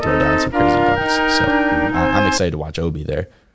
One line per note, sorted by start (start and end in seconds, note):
0.00 0.50 C4
0.00 0.49 D#4
0.00 0.47 A4
0.00 0.47 D#5
0.51 0.98 D4
0.51 0.96 F4
0.51 1.93 A#4
0.51 0.95 F5
0.95 2.38 D#4
0.95 1.44 D#4
0.95 1.90 G5
1.44 1.91 D4
1.91 2.38 C4
1.91 2.38 C5
1.91 2.38 G#5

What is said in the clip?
throw down some crazy dunks. So I I'm excited to watch Obi there